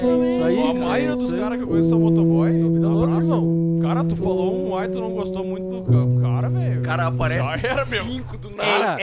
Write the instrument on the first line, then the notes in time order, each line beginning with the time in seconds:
tuba
0.00 B3
1.69 E3
4.20 F#3
5.87 B2